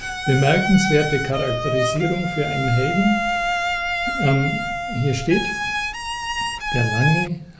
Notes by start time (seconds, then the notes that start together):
0.00 F#5
1.33 D#5
1.99 F5
5.29 G#5
5.93 A#5
6.60 G#5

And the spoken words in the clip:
bemerkenswerte Charakterisierung für einen Helden. Ähm, hier steht, der lange,